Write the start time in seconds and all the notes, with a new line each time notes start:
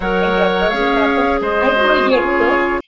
0.00 F#3 A#4 C#5 F#5
0.69 C#4 G#4 F5
1.41 G#3 C5 D#5
1.76 F#4
2.09 C#3 F4 G#4 C#5